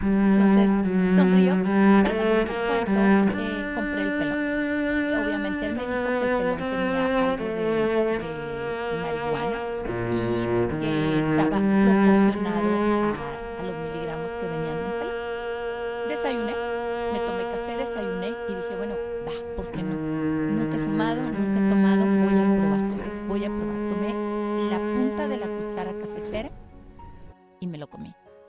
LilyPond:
\new Staff \with { instrumentName = "cello" } { \time 4/4 \tempo 4 = 73 g4 fis4 g8 a8 ais8 g8 | d'2. b4 | c'4 a4 ais2 | ais,4 dis4 g4 gis4 |
ais1~ | ais1 | dis2 g2 | gis1 | }